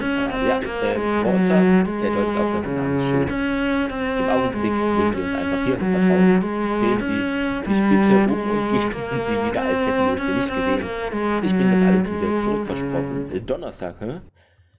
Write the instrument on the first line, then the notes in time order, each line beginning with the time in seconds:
cello
0.00 C#4
0.30 C4
0.64 A#3
0.95 G#3
1.25 F#3
1.85 G#3
2.64 C#3
3.29 C#4
3.89 C4
4.53 G#3
5.13 C#4
5.80 F#3
6.41 G#3
6.99 C#4
7.66 G3
8.28 G#3
8.91 A#3
9.55 C4
10.17 C#4
10.48 C4
10.81 A#3
11.12 G#3
11.42 F#3
12.05 G#3
12.66 C#3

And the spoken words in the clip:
die Parade. Ja, ähm, Walter, er deutet auf das Namensschild. Im Augenblick müssen Sie uns einfach hier vertrauen. Drehen Sie sich bitte um und gehen Sie wieder, als hätten Sie uns hier nicht gesehen. Ich bringe das alles wieder zurück, versprochen. Äh, Donnerstag, hä?